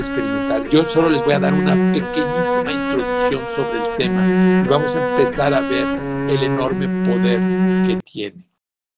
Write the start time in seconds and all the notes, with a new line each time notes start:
0.00 C#4
0.66 A#3
1.32 F#3
2.01 B3
2.66 C#4
2.99 B3
3.32 A#3
4.03 F#3
4.65 B3
5.35 C#4
5.98 C#3
6.70 F#3